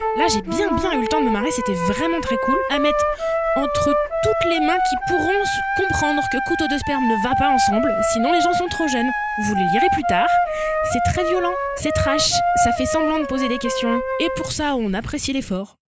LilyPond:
\new Staff \with { instrumentName = "flute" } { \time 4/4 \tempo 4 = 132 a'4 e'4 a'4 b'4~ | b'4 c''4 d''4 e''4 | d''4 e''4 fis''4 g''4~ | g''2. a''4 |
g''4 e''4 f''4 gis''4~ | gis''4 g''4 f''4 dis''4 | f''8 dis''8 cis''4 dis''4 f''4 | dis''4 cis''4 c''2 | }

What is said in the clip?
Là j'ai bien bien eu le temps de me marrer, c'était vraiment très cool à mettre entre toutes les mains qui pourront comprendre que couteau de sperme ne va pas ensemble, sinon les gens sont trop jeunes. Vous les lirez plus tard. C'est très violent, c'est trash, ça fait semblant de poser des questions, et pour ça on apprécie l'effort.